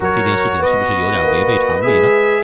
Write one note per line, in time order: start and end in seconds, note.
0.00 0.58 F#3
0.00 1.82 F#4
0.00 0.59 A#4
0.00 0.62 C#5
0.58 1.19 B3
0.58 2.43 B4
0.58 1.81 D#5
1.24 1.85 A#3
1.81 2.43 G#3
1.81 2.43 G#4
1.81 2.43 E5